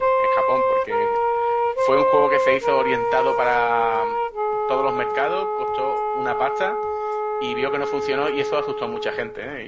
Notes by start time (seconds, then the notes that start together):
0.00 C5
0.88 A#4
1.75 C5
2.60 A#4
4.31 G#4